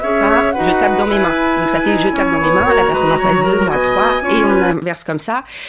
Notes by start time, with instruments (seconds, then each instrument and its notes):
0.00 bassoon C#4, clarinet G#4, oboe C#5, flute E5
0.51 bassoon D#4, clarinet F#4, oboe B4, flute F#5
1.07 bassoon E4, clarinet E4, flute G#5
1.84 bassoon D#4
2.12 bassoon C#4, oboe C#5
2.41 bassoon B3
2.64 bassoon A#3, clarinet F#4, flute A#5
2.92 bassoon G#3, oboe B4
3.18 bassoon F#3, oboe C#5
3.44 oboe A#4
3.68 bassoon B3, oboe D#5, flute G#5
4.21 bassoon C#4, clarinet F4, oboe C#5
4.48 oboe B4